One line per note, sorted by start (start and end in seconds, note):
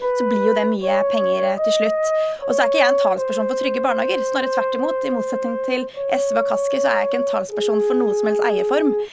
0.00 0.79 B4
0.79 1.56 C#5
1.56 2.35 D#5
2.39 3.17 C#5
3.17 5.93 C5
5.94 7.49 C#5
7.49 9.07 G#4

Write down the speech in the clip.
så blir jo det mye penger eh, til slutt. Og så er ikke jeg en talsperson for trygge barnehager. Snarere tvert imot. I motsetning til SV og Kaski så er jeg ikke en talsperson for noe som helst eierform.